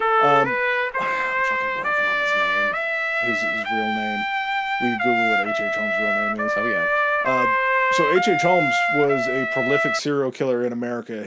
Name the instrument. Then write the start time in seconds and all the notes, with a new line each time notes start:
trumpet
0.00 A4
0.45 B4
0.93 C5
1.83 D5
2.73 E5
3.64 G5
4.99 F5
5.45 E5
6.38 D5
7.25 C5
8.14 F5
9.09 E5